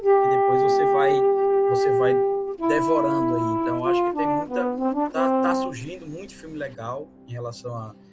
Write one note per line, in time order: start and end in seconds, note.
0.00 2.55 G4
2.55 3.81 E4
3.81 4.13 F4
4.13 4.45 D4
4.47 4.78 B3
4.78 4.92 C4
4.92 5.08 D4
5.12 5.75 C4